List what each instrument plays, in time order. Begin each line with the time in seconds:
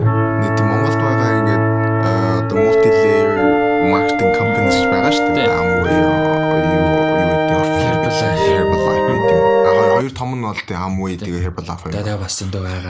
0.00 tuba A2, trombone C#4, horn E4, trumpet A4
2.50 tuba A3, horn A4, trumpet E5
3.35 trombone D4, tuba D4, trumpet F5
4.18 tuba A#3, horn A#4
4.62 tuba C4
5.03 tuba D4
5.40 tuba A#3
5.84 tuba D#3, trombone D#4, trumpet G5
8.35 tuba G3, trumpet A#5
8.76 horn C5
9.19 trombone A#3, horn C#5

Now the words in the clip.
нэг тийм Монголд байгаа ингээд э, одоо multi layer marketing companies гэж байгаа шүү дээ. Amway юу юу гэдэг Herbalife. Herbalife гэдэг юм уу? А хоёр хоёр том нь бол тийм Amway тэгээ Herbalife дараа бас зөндөө байгаа.